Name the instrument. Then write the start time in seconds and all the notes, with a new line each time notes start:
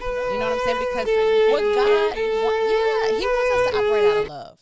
violin
0.00 B4
1.04 A4
1.58 G#4
2.15 A4
3.21 B4
3.72 G#4